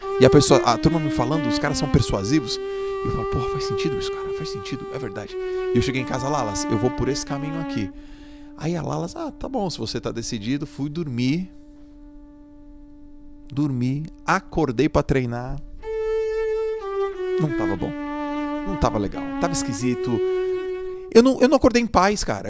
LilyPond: \new Staff \with { instrumentName = "viola" } { \time 4/4 \tempo 4 = 91 g'8. f'16 dis'4 d'8 c'8 g'4~ | g'1 | fis'4 d'2 cis'4 | d'1~ |
d'1~ | d'1 | a'4. g'8 fis'8 e'8 d'4~ | d'4 cis'4 fis'2 | }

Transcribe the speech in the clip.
E a pessoa, a turma me falando, os caras são persuasivos, e eu falo, porra, faz sentido isso, cara, faz sentido, é verdade. E eu cheguei em casa, Lalas, eu vou por esse caminho aqui. Aí a Lalas, ah, tá bom, se você tá decidido, fui dormir. Dormi, acordei para treinar. Não tava bom. Não tava legal. Tava esquisito eu não, eu não acordei em paz, cara.